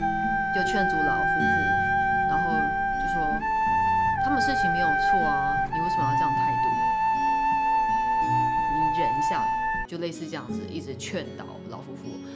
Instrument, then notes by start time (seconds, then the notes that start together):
flute
0.00 G5
3.40 A5
4.16 G5
5.70 A5